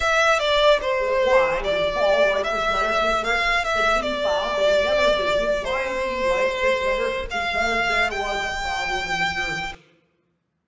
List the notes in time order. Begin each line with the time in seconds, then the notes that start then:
0.00 E5
0.39 D5
0.81 C5
1.64 D5
2.43 E5
3.24 F5
3.64 E5
4.02 D5
5.64 C5
7.30 F5
8.10 G5